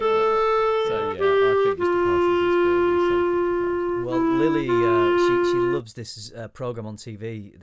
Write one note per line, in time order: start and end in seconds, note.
0.00 1.16 A4
1.18 1.76 G4
1.77 4.08 F4
4.08 4.65 E4
4.65 5.80 F4